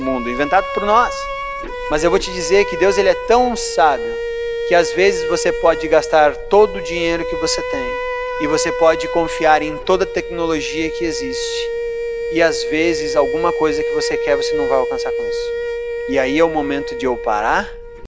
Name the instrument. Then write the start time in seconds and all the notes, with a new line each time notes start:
viola
0.00 C#5
1.67 B4
1.95 A#4
2.23 B4
3.33 A#4
6.57 B4
9.85 A#4